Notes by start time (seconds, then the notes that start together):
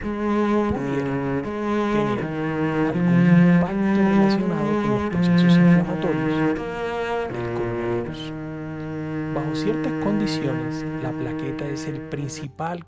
0.02 G#3
0.75 C#3
1.43 G#3
2.22 D#3
2.93 F3
3.67 G3
4.38 G#3
5.11 F3
5.84 D#3
6.56 A#3
7.31 A#2
8.07 D#3